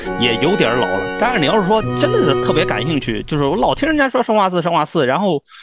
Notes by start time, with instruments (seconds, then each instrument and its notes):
0.00 tuba F#3, saxophone C#4, viola A#4, oboe F#5
1.79 tuba B2, saxophone B3, viola F#4, oboe D#5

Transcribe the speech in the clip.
也有点老了。但是你要是说真的是特别感兴趣，就是我老听人家说生化四、生化四，然后